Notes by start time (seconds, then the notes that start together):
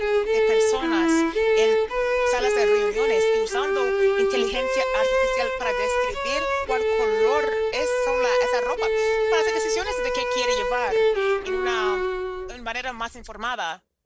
0.00 G#4
0.26 A4
0.81 E4
1.34 A4
1.89 B4
2.40 G#4
2.94 A4
3.49 G4
4.53 C5
5.59 B4
6.13 C#5
6.67 A4
7.72 B4
8.76 A4
9.84 B4
10.89 A4
11.15 G4
11.45 F#4